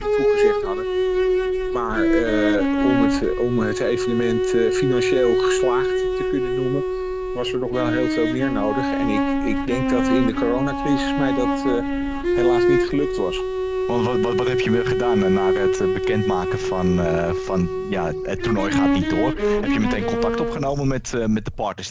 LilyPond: \new Staff \with { instrumentName = "viola" } { \time 4/4 \tempo 4 = 93 gis'4 fis'2 e'8 dis'8 | cis'4 fis'2.~ | fis'1 | dis'4 cis'2 c'4 |
cis'2. f'4 | fis'1~ | fis'1~ | fis'8 f'16 dis'16 cis'8 dis'8 gis8 cis'16 b16 ais4 | }